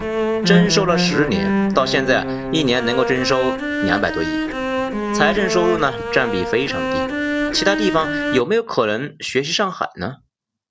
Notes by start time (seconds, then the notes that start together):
0.00 A3
0.44 F3
0.66 E3
0.88 F3
1.09 D3
1.31 G3
1.74 C3
2.71 A#3
3.17 C4
3.59 D4
4.06 D#4
4.51 C4
4.92 G#3
5.37 A3
5.79 A#3
6.68 C4
7.09 D4
7.55 D#4
8.01 D4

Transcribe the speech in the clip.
征收了十年，到现在一年能够征收两百多亿，财政收入呢占比非常低。其他地方有没有可能学习上海呢？